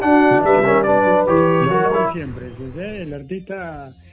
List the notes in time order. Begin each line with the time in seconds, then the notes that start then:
0.00 D4 F#4 F#5
0.43 G3 B4 E5
0.64 C#4 A#4
0.83 D4 B4 D5
1.04 F#3
1.26 E3 G4 C#5
1.68 F#3 F#4 A#4
1.93 E4